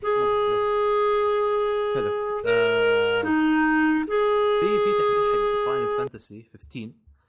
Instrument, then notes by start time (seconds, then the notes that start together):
clarinet
0.02 G#4
2.43 A#4
3.23 D#4
4.07 G#4